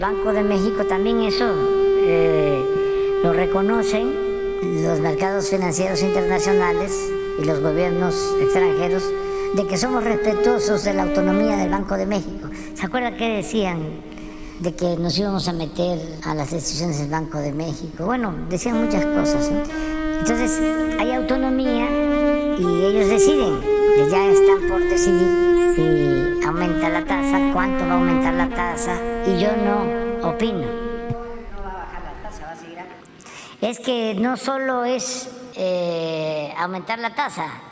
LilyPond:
\new Staff \with { instrumentName = "viola" } { \time 4/4 \tempo 4 = 61 g'1~ | g'2 gis'4 g'4~ | g'2 gis'4 d'4 | dis'1~ |
dis'2. d'4 | dis'2 d'4 g'4 | gis'8 g'8 f'2 dis'8 cis'8 | c'4 ais2. | }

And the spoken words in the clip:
Banco de México también eso eh, lo reconocen. Los mercados financieros internacionales y los gobiernos extranjeros de que somos respetuosos de la autonomía del Banco de México. ¿Se acuerda qué decían de que nos íbamos a meter a las decisiones del Banco de México. Bueno, decían muchas cosas. Entonces, hay autonomía y ellos deciden, ya están por decidir si aumenta la tasa, cuánto va a aumentar la tasa, y yo no opino. Es que no solo es eh, aumentar la tasa